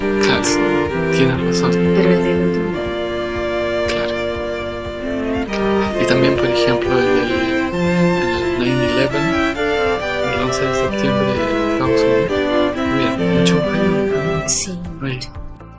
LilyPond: <<
  \new Staff \with { instrumentName = "violin" } { \time 4/4 \tempo 4 = 132 ais'2. a'4~ | a'2 d''2~ | d''2.~ d''8 dis''16 f''16 | dis''2 d''4 g''4~ |
g''4 a''2 ais''4 | a''8 g''8 f''4 g''8 f''8 e''4 | d''4 e''4 c''4 d''4 | e''4 d''2 e''4 | }
  \new Staff \with { instrumentName = "violin" } { \time 4/4 g'4 f'4 g'4 f'4~ | f'1~ | f'1 | ais'4 c''4 ais'4 g'4 |
c''2. d''4 | e''4 d''2~ d''8 c''8 | b'2 a'4 g'8 f'8 | e'4 a'4 g'2 | }
  \new Staff \with { instrumentName = "viola" } { \time 4/4 d'2 c'2~ | c'2 ais2~ | ais2. c'4 | g'4 f'2~ f'8 d'8 |
e'4 f'2. | e'4 a'4 g'2~ | g'4 e'2 d'4 | c'2 b4 g4 | }
  \new Staff \with { instrumentName = "cello" } { \time 4/4 g4 d4 e4 f4~ | f2 ais2~ | ais2. a4 | g4 a4 ais4 b4 |
c'4 f4 f'8 e'8 d'4 | cis'4 d'8 c'8 b4 c'4 | g4 gis4 a4 b4 | c'4 f4 g4 c4 | }
>>